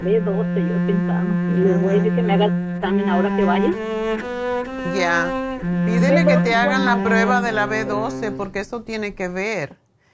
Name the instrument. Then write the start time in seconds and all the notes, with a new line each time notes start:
cello
0.00 F3
2.81 G3
3.72 A3
4.20 B3
4.65 C4
5.62 F3
6.51 G3
7.46 C3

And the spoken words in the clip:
B12, yo he pensado. Le voy a decir que me haga el examen ahora que vaya. Ya, pídele que te hagan la prueba de la B12, porque eso tiene que ver.